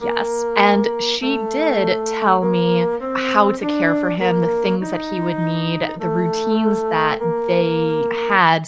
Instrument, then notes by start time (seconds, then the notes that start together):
bassoon
0.00 A#3
1.20 A3
2.40 A#3
2.99 C4
3.61 D4
4.18 A#3
4.80 D#4
5.99 A3
7.18 A#3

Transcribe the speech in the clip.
yes. And she did tell me how to care for him, the things that he would need, the routines that they had